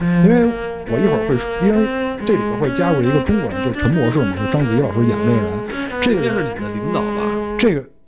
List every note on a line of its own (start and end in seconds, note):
0.00 0.42 F3
0.43 0.86 A#3
0.88 1.32 A3
1.32 1.74 A#3
1.74 2.17 C4
2.20 2.63 G#3
2.65 3.04 C#4
3.04 3.26 C4
3.29 3.51 A#3
3.51 3.73 C4
3.74 3.93 D4
3.93 4.15 D#4
4.17 4.37 C#4
4.37 4.59 C4
4.61 4.82 A#3
4.82 5.69 G#3
5.71 5.90 C#4
5.90 6.12 B3
6.12 6.56 A#3
6.58 7.67 G#3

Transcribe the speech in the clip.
因为我一会儿会说，因为这里边会加入了一个中国人，就是陈博士嘛，就章子怡老师演的这个人。这个人应该是你们的领导吧？这个